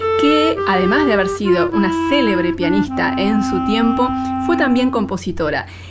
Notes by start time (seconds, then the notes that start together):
0.00 A4
0.54 G4
1.42 F4
1.70 E4
2.57 D4
2.86 C4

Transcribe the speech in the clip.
que además de haber sido una célebre pianista en su tiempo, fue también compositora.